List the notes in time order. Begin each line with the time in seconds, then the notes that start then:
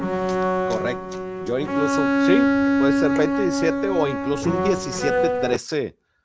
0.00 F#3
1.66 C#4
4.45 F#3
4.98 B3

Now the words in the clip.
Correcto. Yo incluso, sí, puede ser 27 o incluso un 17-13.